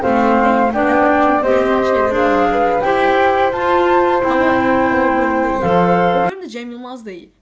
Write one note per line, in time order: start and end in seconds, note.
0.00 0.74 A3
0.00 0.70 C4
0.00 0.72 C5
0.00 0.72 F5
0.72 1.42 B3
0.72 1.43 D4
0.72 1.42 D5
0.72 1.42 G5
1.42 2.09 C4
1.42 2.10 G4
1.42 2.47 C5
1.42 2.12 D#5
2.09 2.79 D4
2.09 2.80 G#4
2.16 2.80 F5
2.51 2.85 B4
2.80 3.52 E4
2.80 3.53 G4
2.80 6.29 C5
2.80 3.50 G5
3.51 4.22 F4
3.51 4.20 F4
3.51 4.21 A5
4.20 5.62 C4
4.20 5.59 E4
4.20 5.61 G5
5.60 6.29 F3
5.60 6.29 A4
5.60 6.29 F5